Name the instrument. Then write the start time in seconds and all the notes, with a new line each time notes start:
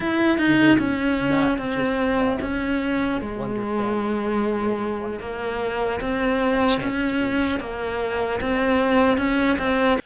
cello
0.00 E4
0.38 D#4
0.78 C#4
1.57 C4
2.41 C#4
3.21 G#3
5.20 A#3
6.00 C4
6.80 C#4
7.60 A#3
8.40 C4
9.17 C#4
9.58 C4